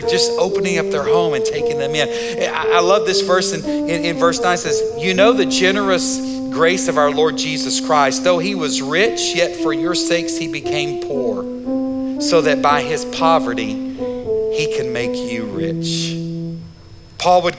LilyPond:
\new Staff \with { instrumentName = "tuba" } { \time 4/4 \tempo 4 = 116 ais4 g4 a4 ais4~ | ais4 a4 g4 d'4 | c'8 ais8 a8 ais8 c'2~ | c'1~ |
c'4. f'4 e'4.~ | e'8 f'4 b4 c'4 d'8 | c'8 b4 c'4. b8 a8~ | a4 b4 e2 | }